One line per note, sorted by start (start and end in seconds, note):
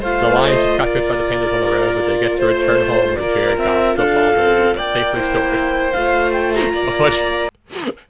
0.00 0.80 A3
0.00 5.15 F4
0.00 0.79 C5
0.00 0.42 F5
0.42 0.81 D#5
0.80 2.37 A#3
0.80 2.38 A#4
0.80 2.38 D5
2.37 3.16 A3
2.37 3.16 C5
2.37 3.17 C5
3.16 3.57 A#3
3.16 3.97 A#4
3.16 3.56 D5
3.57 3.96 C4
3.57 3.96 E5
3.96 4.35 D4
3.96 4.76 A4
3.96 4.75 F5
4.36 4.74 C4
4.74 5.93 A#3
4.74 5.14 D5
4.74 5.92 G5
5.14 5.94 E4
5.14 6.72 C5
5.92 6.73 A3
5.92 7.49 F4
5.92 6.31 F5
6.32 6.51 G5
6.54 7.49 A#5
6.73 7.49 A#3
6.73 7.49 D5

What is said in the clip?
the Lions just got cooked by the Panthers on the road, but they get to return home where Jared Goff's football abilities are safely stored. Which